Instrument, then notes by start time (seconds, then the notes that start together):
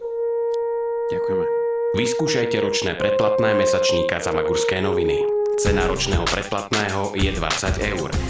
horn
0.00 A#4
2.97 C5
4.21 A#4
4.79 G#4